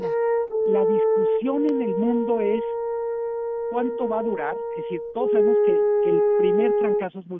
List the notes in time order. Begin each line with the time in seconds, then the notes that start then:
0.00 A#4
0.50 A4
1.44 A#4
5.16 G#4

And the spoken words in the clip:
La discusión en el mundo es cuánto va a durar, es decir, todos sabemos que, que el primer trancazo es muy